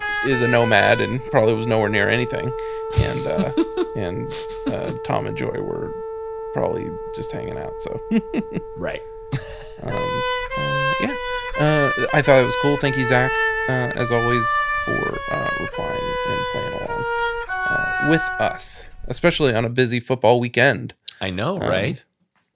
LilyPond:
\new Staff \with { instrumentName = "oboe" } { \time 4/4 \tempo 4 = 103 gis'8 a'8 b'4 a'2~ | a'1~ | a'1~ | a'1~ |
a'4 b'4 c''4 b'8. c''16 | d''8. c''16 b'4 a'2 | d''2 cis''4 b'4~ | b'4 ais'4 fis'2 | }